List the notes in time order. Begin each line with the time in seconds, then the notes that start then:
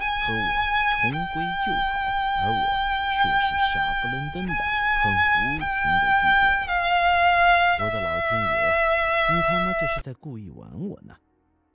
0.00 G#5
1.13 G5
4.47 G#5
5.60 G5
6.67 F5
7.79 E5